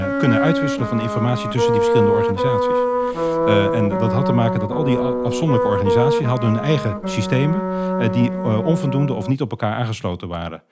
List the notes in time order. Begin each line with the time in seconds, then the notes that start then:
0.00 C#4
0.78 G#3
1.55 A#3
2.35 B3
3.14 E3
3.89 F#3
4.67 B2
5.45 B3
5.83 A#3
6.22 G#3
7.02 F#3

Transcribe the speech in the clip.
kunnen uitwisselen van informatie tussen die verschillende organisaties. en dat had te maken dat al die afzonderlijke organisaties hadden hun eigen systemen die uh, onvoldoende of niet op elkaar aangesloten waren.